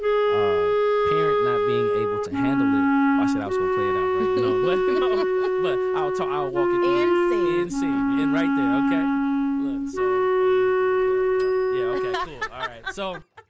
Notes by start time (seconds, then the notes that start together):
0.00 G#4
2.31 C#4
3.45 F#4
6.52 F4
7.69 C#4
9.93 F#4